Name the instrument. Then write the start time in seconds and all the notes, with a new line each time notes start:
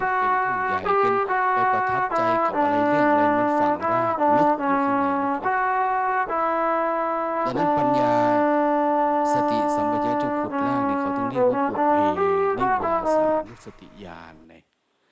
trombone
0.00 F#4
0.85 G4
1.28 F#4
2.10 E4
2.53 D4
3.79 E4
4.18 D4
4.58 C#4
5.43 F#4
6.28 E4
7.57 D4
10.49 C#4
11.33 B3
11.51 C#4
11.76 D4
12.15 G4
12.59 F#4
12.82 E4
13.03 D#4